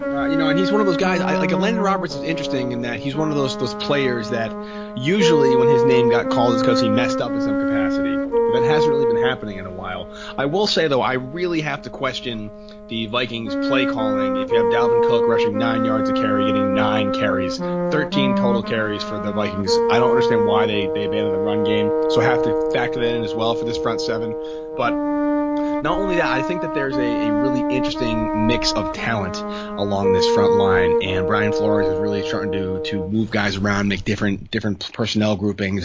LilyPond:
\new Staff \with { instrumentName = "bassoon" } { \time 4/4 \tempo 4 = 58 cis'4 fis4 cis4 gis4~ | gis4 ais4 c'4 cis'4 | ais4 gis2.~ | gis4 cis'8 c'8 ais4 c'4~ |
c'4 f8 g8 gis4 ais4 | dis1 | d'4 dis'4 d'4 dis'4 | gis4 ais4 dis2 | }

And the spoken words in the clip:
Uh, you know, and he's one of those guys. I, like Landon Roberts is interesting in that he's one of those those players that usually when his name got called is because he messed up in some capacity but that hasn't really been happening in a while. I will say though, I really have to question the Vikings play calling. If you have Dalvin Cook rushing nine yards a carry, getting nine carries, 13 total carries for the Vikings, I don't understand why they they abandoned the run game. So I have to factor that in as well for this front seven. But not only that, I think that there's a, a really interesting mix of talent along this front line, and Brian Flores is really starting to to move guys around, make different different personnel groupings.